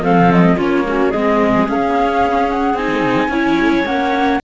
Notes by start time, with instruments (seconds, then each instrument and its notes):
0.00 cello F3, viola C4, clarinet A4, flute F5
0.31 flute D#5
0.56 cello A#3, viola C#4, clarinet F4, flute C#5
0.86 clarinet C#4, viola F#4
1.10 cello G#3, viola C4, clarinet G#4, flute D#5
1.66 viola C#4, cello C#4, flute F5
2.50 flute F#5
2.74 cello C4, viola D#4, flute G#5
3.28 cello C#4, viola E4, clarinet C#5
3.85 cello A#3, viola C#4, flute F#5